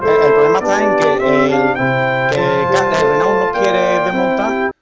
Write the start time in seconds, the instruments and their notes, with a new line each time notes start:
0.00 tuba A3, trombone E4, horn A4, trumpet C5
0.60 tuba B3, trombone D4, horn G4, trumpet D5
1.19 trombone C4, tuba C4, trumpet E5
1.48 trombone D4, trumpet F5
1.75 tuba C3, trombone E4, horn C5, trumpet G5
2.36 tuba F3, trombone F4, trumpet A5
2.67 tuba G3
2.97 tuba A3
3.53 tuba A#3, horn D5, trumpet G5
4.12 tuba C4, trombone E4, horn C5
4.44 horn G4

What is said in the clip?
el, el problema está en que el que el Renault no quiere desmontar